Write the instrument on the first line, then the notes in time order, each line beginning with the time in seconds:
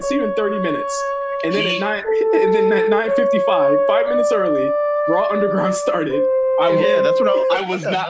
horn
0.00 C#5
2.04 A4
3.05 C#5
4.05 D5
6.09 C5